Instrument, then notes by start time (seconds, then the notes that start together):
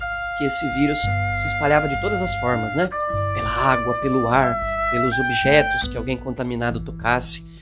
trumpet
0.00 F5
2.91 D5
4.42 E5
5.11 G5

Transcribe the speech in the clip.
que esse vírus se espalhava de todas as formas, né? Pela água, pelo ar, pelos objetos que alguém contaminado tocasse.